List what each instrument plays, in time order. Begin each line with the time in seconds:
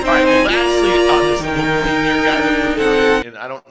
0.00 cello C4, viola D#4, violin C5 G5
0.26 violin G#5
0.48 cello A#3, viola F4, violin D5 A#5
1.39 cello D#3, viola D#4, violin A#4 G5
1.86 cello D#4
2.33 cello D4
2.75 cello C4, violin A4 F#5